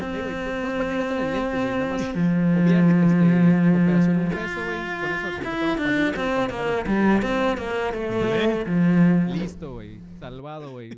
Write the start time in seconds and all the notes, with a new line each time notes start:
0.00 C4
2.14 F3
4.32 F4
5.44 E4
5.77 D4
6.16 C4
6.49 A#3
6.86 G3
7.22 C4
7.57 A#3
7.93 A3
8.66 F3